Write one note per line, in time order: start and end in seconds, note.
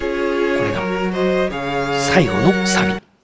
0.00 0.74 C#4
0.00 0.73 F4
0.00 0.73 G#4
0.00 1.10 C#5
0.73 1.49 F#3
0.73 1.50 F#4
0.73 1.11 A#4
1.12 1.49 C5
1.12 1.50 D#5
1.49 2.23 C#3
1.49 2.25 G#4
1.49 2.99 C#5
1.49 2.25 F5
2.23 2.98 F#3
2.23 2.99 A#4
2.23 2.99 F#5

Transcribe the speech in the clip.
これが最後のサビ。